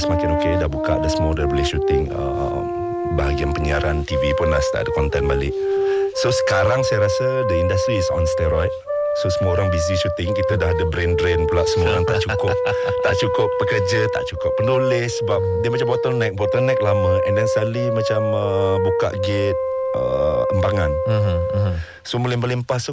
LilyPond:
\new Staff \with { instrumentName = "horn" } { \time 4/4 \tempo 4 = 88 d'4 dis'4 f'8 g'8 f'4~ | f'2 c''4 ais'8 gis'8 | g'4 c''2.~ | c''4 d''2 c''8 ais'8 |
a'2 b'2~ | b'4 c''4 ais'2 | c''2 cis''4 ais'4 | c''1 | }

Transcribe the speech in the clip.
semakin okey dah buka dah semua dah boleh shooting uh, bahagian penyiaran TV pun dah start ada content balik. So sekarang saya rasa the industry is on steroid. So semua orang busy shooting Kita dah ada brain drain pula. Semua orang tak cukup Tak cukup pekerja Tak cukup penulis Sebab hmm. dia macam bottleneck. Bottleneck lama. And then suddenly macam uh, Buka gate uh, Empangan Mhm, mhm. So melimpah-limpah So